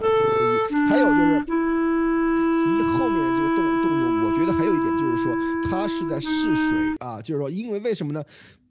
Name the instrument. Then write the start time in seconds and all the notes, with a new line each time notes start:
clarinet
0.00 A4
0.70 D4
1.47 E4
6.22 D#4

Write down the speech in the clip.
这是以，还有就是，习后面的这个动动作，我觉得还有一点就是说，他是在试水啊，就是说，因为为什么呢？